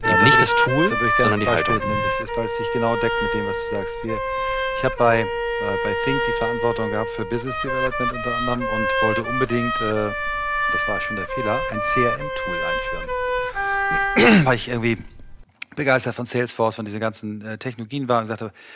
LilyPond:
\new Staff \with { instrumentName = "oboe" } { \time 4/4 \tempo 4 = 133 a'4 ais'8 c''8 d''4 dis''8 d''8 | c''4 ais'2.~ | ais'4 c''2 ais'4~ | ais'1~ |
ais'8 dis''8 c''8 d''8 dis''4 c''4~ | c''8 d''8 dis''4 d''2~ | d''4 c''4 d''4 c''4~ | c''4 b'4 g'2 | }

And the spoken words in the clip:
Ja, Eben nicht ich, das Tool, sondern die Beispiel Haltung. Nennen, weil es sich genau deckt mit dem, was du sagst. Wir, ich habe bei, bei Think die Verantwortung gehabt für Business Development unter anderem und wollte unbedingt, äh, das war schon der Fehler, ein CRM-Tool einführen. weil ich irgendwie begeistert von Salesforce, von diesen ganzen äh, Technologien war und sagte,